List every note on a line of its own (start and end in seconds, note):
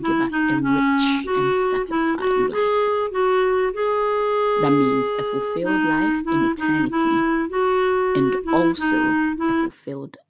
0.00 0.29 E4
0.29 0.61 D#4
0.61 1.23 C#4
1.23 1.86 F#4
1.88 2.18 E4
2.18 2.49 F#4
2.51 3.11 G#4
3.11 3.73 F#4
3.73 5.61 G#4
5.61 6.23 D#4
6.23 6.54 E4
6.57 6.88 D#4
6.88 7.49 E4
7.49 8.43 F#4
8.43 8.74 E4
8.77 9.36 D#4
9.36 9.67 E4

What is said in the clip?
give us a rich and satisfying life. That means a fulfilled life in eternity and also a fulfilled,